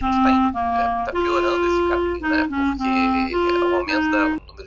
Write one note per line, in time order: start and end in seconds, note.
0.01 0.53 C4
0.53 1.08 A#3
1.12 2.20 F4
2.20 2.48 D#4
2.48 2.75 C#4
2.76 3.30 C4
3.30 3.85 F4
3.85 4.38 D#4